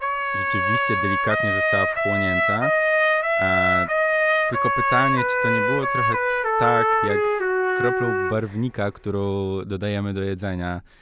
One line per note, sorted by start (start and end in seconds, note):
0.00 1.29 C#5
1.29 1.93 D#5
1.95 2.60 E5
2.60 3.22 D#5
3.22 3.87 E5
3.88 4.52 D#5
4.52 5.16 C#5
5.16 5.81 B4
5.82 6.13 C#5
6.13 6.44 B4
6.44 7.09 A4
7.09 7.40 G#4
7.40 8.37 F#4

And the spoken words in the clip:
rzeczywiście delikatnie została wchłonięta. E, tylko pytanie, czy to nie było trochę tak, jak z kroplą barwnika, którą dodajemy do jedzenia,